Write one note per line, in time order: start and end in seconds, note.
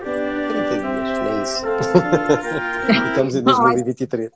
0.00 0.81 B3
0.00 0.83 D4
0.00 1.60 G4
0.00 0.82 D5
0.81 1.61 C4
0.81 2.02 C4
0.81 1.62 E5
1.62 2.02 A3
1.62 2.42 A4
1.62 2.44 F5
2.02 2.41 D4
2.02 2.82 F4
2.41 2.81 A#3
2.41 3.19 A#4
2.41 3.19 G5
2.82 3.19 C4
2.82 3.19 E4